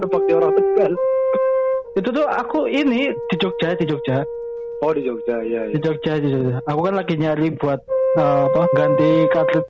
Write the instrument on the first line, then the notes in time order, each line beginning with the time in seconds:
horn
0.00 G4
0.93 C5
1.85 A#4
7.88 C5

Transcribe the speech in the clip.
nebak di orang Tegal? itu tuh aku ini di Jogja di Jogja Oh di Jogja, iya di iya. Jogja di Jogja aku kan lagi nyari buat eh, apa ganti kartu